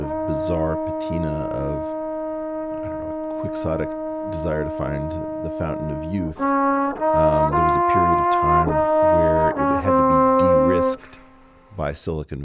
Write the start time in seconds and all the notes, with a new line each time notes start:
0.00 D#4
6.37 C#4
6.96 D#4
7.51 F4
8.68 D#4
9.55 C#4
9.82 C4